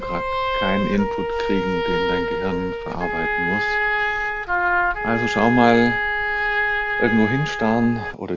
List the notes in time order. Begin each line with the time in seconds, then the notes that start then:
0.00 C5
0.97 A#4
2.99 G#4
4.47 F4
4.94 G#4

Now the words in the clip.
gerade keinen Input kriegen, den dein Gehirn verarbeiten muss. Also schau mal irgendwo hinstarren oder